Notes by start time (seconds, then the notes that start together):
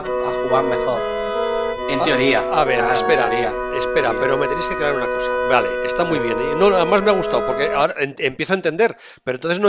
0.00 B3 F#4 B4 D#5
0.46 A#3
0.89 G#3 G#4 E5
1.32 A#3
1.74 B3 F#4 D#5
2.22 E5
2.63 A#3 C#5 F#5
3.48 B3 B4 D#5
6.13 A#3
6.96 G#3 G#4 E5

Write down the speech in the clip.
a jugar mejor. En Ah, teoría. A ver, espera, teoría, espera, teoría. pero me tenéis que aclarar una cosa. Vale, está muy bien. Y no, además me ha gustado porque ahora en- empiezo a entender, pero entonces no